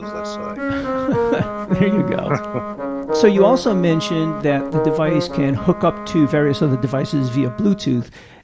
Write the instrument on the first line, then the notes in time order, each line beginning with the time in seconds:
bassoon
0.01 G#3
0.56 C#4
0.83 C4
1.11 A#3
1.39 G#3
1.67 F#3
2.24 G#3
2.76 C#3
3.07 D#3
3.34 F3
3.62 C#3
3.87 G#3
4.45 C#3
4.71 D#3
5.03 F3
5.27 C#3
5.55 G#3